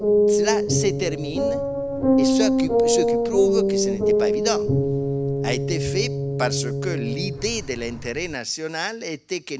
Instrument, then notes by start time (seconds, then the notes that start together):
tuba
0.00 G#3
0.68 C#3
1.35 C#4
2.02 C4
2.69 A#3
3.32 G3
3.99 G#3
4.68 C#3